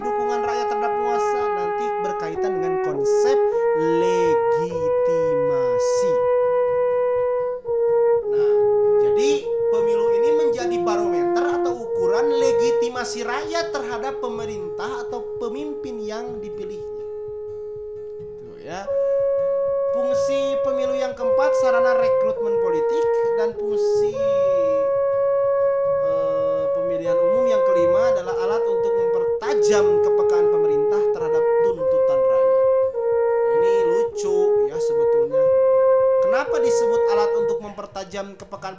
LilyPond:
\new Staff \with { instrumentName = "horn" } { \time 4/4 \tempo 4 = 51 gis'2 fis'8 gis'8 ais'4 | b'2~ b'8 ais'8 gis'4 | ais'4 f'4 ais'4 gis'4~ | gis'1 |
cis''2 c''4 ais'4 | gis'8 cis''2~ cis''8 c''4 | ais'4 gis'4. ais'8 c''4 | ais'4 gis'8 ais'8 c''4 ais'4 | }